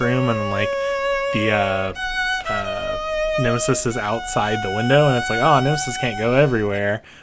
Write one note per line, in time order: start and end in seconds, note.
0.00 1.92 C#5
1.95 2.43 F#5
2.45 2.64 E5
2.64 3.85 D#5
3.90 6.79 F#5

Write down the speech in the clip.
room and then like the uh uh nemesis is outside the window and it's like oh nemesis can't go everywhere